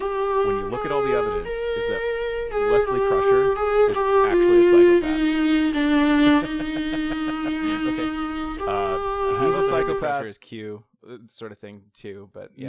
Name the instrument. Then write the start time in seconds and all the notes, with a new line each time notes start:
viola
0.00 G4
0.72 G#4
1.44 A#4
2.51 G#4
2.86 G4
3.56 G#4
3.94 G4
4.30 F4
5.01 D#4
5.73 D4
6.43 D#4
8.59 G4